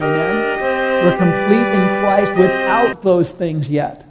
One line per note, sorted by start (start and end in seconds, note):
0.00 0.29 D#4
0.00 2.93 G4
0.00 0.59 A#4
0.00 1.17 D#5
0.30 0.59 D4
0.60 1.17 C4
0.60 1.18 C5
1.17 2.35 G3
1.17 2.35 B4
1.17 2.35 D5
2.35 2.93 C4
2.35 2.93 C5
2.35 2.93 D#5